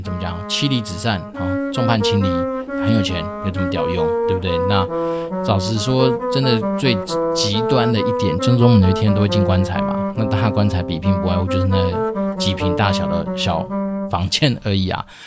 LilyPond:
\new Staff \with { instrumentName = "bassoon" } { \time 4/4 \tempo 4 = 136 gis2. cis'4 | c'8 ais8 c'4 cis'4 gis4 | cis'8 b8 ais4 b4 e4 | fis4 gis8 ais8 b8 a8 g8 fis8 |
e4 a4 b4 c'8 b8 | a8 g8 f4 g4 c4~ | c4 g4 c'8 b8 a8 g8 | fis8 d8 g4 fis4 g4 | }